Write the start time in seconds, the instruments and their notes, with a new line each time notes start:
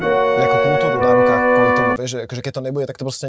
0.00 tuba A#3, trombone F#4, horn C#5, trumpet F#5
0.96 tuba B3, horn B4, trumpet D5